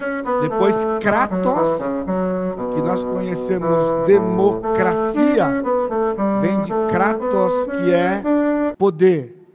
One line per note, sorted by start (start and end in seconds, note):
0.00 0.23 C#4
0.24 0.49 B3
0.49 1.00 A3
1.03 1.28 G#3
1.30 1.53 F#3
1.53 1.78 E3
1.78 2.04 C#3
2.06 2.55 F#3
2.55 3.58 B2
3.60 4.09 E3
4.09 4.60 A2
4.62 5.13 A3
5.13 5.38 D4
5.38 5.63 C#4
5.63 5.88 B3
5.88 6.14 A3
6.16 6.68 G3
6.68 7.18 A3
7.18 7.65 B3
7.65 8.17 C#4
8.23 8.74 D4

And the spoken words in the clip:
depois kratos, que nós conhecemos democracia, vem de kratos, que é poder.